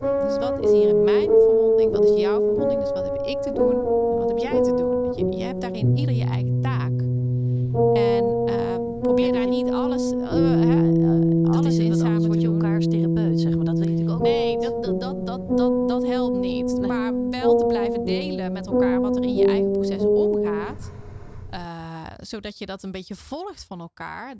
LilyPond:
\new Staff \with { instrumentName = "tuba" } { \time 4/4 \tempo 4 = 93 cis'4 gis4 a4 gis4 | cis'4. b8 ais4 b4 | fis4 b,2. | ais2 b2 |
e1~ | e2 ais4 fis4 | b2. ais4 | fis4 b4 g4 gis4 | }